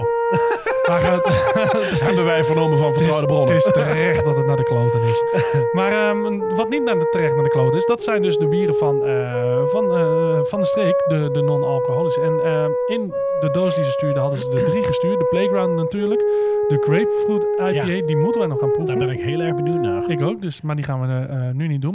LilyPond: \new Staff \with { instrumentName = "horn" } { \time 4/4 \tempo 4 = 94 ais'4 c''2 ais'4~ | ais'4 c''4 ais'2~ | ais'2 a'8 ais'4.~ | ais'8 gis'2 b'4.~ |
b'8 cis''4 b'2~ b'8~ | b'8 cis''2 b'4.~ | b'4 gis'2. | ais'4 gis'8 fis'8 f'2 | }